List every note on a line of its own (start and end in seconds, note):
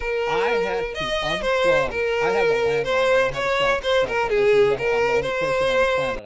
0.00 0.94 A#4
0.94 1.41 D#5
1.41 1.89 C5
1.90 2.84 A#4
2.84 3.31 C5
3.33 3.81 C#5
3.82 4.06 C5
4.07 4.29 A#4
4.29 4.77 G#4
4.78 5.21 A#4
5.21 6.17 C5